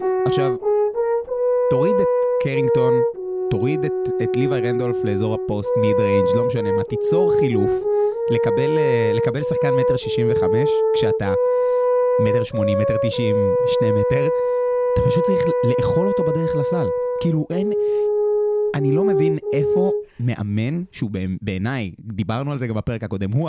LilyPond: \new Staff \with { instrumentName = "horn" } { \time 4/4 \tempo 4 = 96 fis'4 gis'8 ais'8 b'2 | ais'4 fis'2.~ | fis'4 b'4. ais'8 gis'4 | fis'8 gis'8 ais'2 b'4 |
a'2 b'2 | cis''4 b'2.~ | b'1 | gis'2 g'4 gis'4 | }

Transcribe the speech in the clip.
עכשיו, תוריד את קרינגטון, תוריד את, את לוי רנדולף לאזור הפוסט, mid range, לא משנה מה, תיצור חילוף, לקבל, אה, לקבל שחקן מטר שישים וחמש, כשאתה מטר שמונים, מטר תשעים, שני מטר, אתה פשוט צריך לאכול אותו בדרך לסל. כאילו אין, אני לא מבין איפה מאמן, שהוא בעיני- בעיניי, דיברנו על זה גם בפרק הקודם, הוא